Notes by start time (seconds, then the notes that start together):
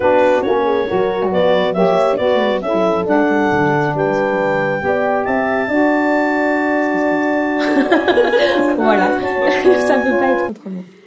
0.00 B3 D4 F#4 B4
0.42 A#3 C#4 C#5
0.64 G#4
0.87 F#3 F#4 A#4
1.32 B3 B4 D5
1.73 A#3 G4 C#5 E5
2.16 B3 F#4 B4 D5
2.61 C#4 E4 A4 E5
3.04 D4 F#5
3.52 D3
3.94 G3 B4 G5
4.79 B3 G4
4.86 D5
5.24 C4 E5 A5
5.68 D4 F#4 D5
7.86 C#4 G#5
8.12 B3
8.33 C#4 F4 C#5
8.53 D4
8.77 F#4 A4 F#5
8.97 B4
9.19 C#4 C#5 A5
9.63 B3 D5 G#5
10.06 C#4 F4 C#5
10.28 B4